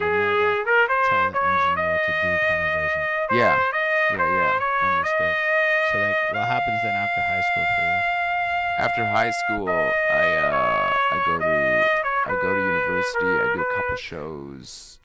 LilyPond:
\new Staff \with { instrumentName = "trumpet" } { \time 4/4 \tempo 4 = 137 gis'4. ais'8 c''4 cis''4 | dis''2.~ dis''8 c''8~ | c''8 dis''4 c''4 cis''4 dis''8~ | dis''2~ dis''8 f''4.~ |
f''1~ | f''2 dis''2 | cis''2 dis''4. cis''8 | b'2 ais'4 b'4 | }